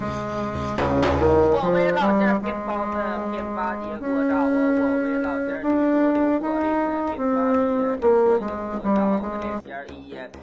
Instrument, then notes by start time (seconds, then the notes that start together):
bassoon
0.00 G#3
0.79 C#3
1.18 D#3
1.61 F3
2.00 G3
2.41 G#3
3.99 C#4
5.62 D4
6.41 D#4
7.17 C4
8.01 A#3
8.39 G#3
8.83 G3
9.20 G#3